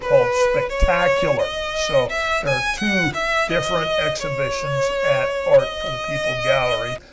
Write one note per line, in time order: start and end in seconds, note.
0.01 0.68 B4
0.68 1.38 C#5
1.39 2.08 D#5
2.09 2.44 E5
2.46 2.77 G#5
2.77 3.12 F#5
3.14 3.48 E5
3.48 4.18 D#5
4.19 5.58 C#5
5.58 6.98 D#5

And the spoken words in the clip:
called Spectacular. So there are two different exhibitions at Art for the People Gallery,